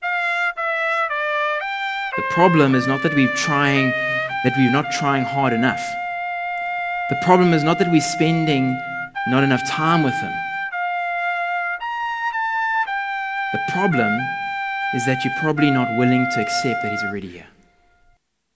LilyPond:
\new Staff \with { instrumentName = "trumpet" } { \time 4/4 \tempo 4 = 112 f''4 e''4 d''4 g''4 | c''4 d''2 dis''4 | g''4 f''2.~ | f''1~ |
f''4 g''2. | f''2 ais''4 a''4 | g''2 f''8 g''4.~ | g''4 f''2. | }